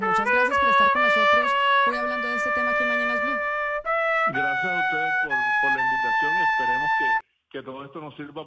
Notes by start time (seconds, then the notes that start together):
0.01 A4
0.25 B4
0.50 C#5
0.94 D5
1.42 C#5
1.91 D5
3.84 E5
4.33 F#5
5.29 G#5
5.77 A5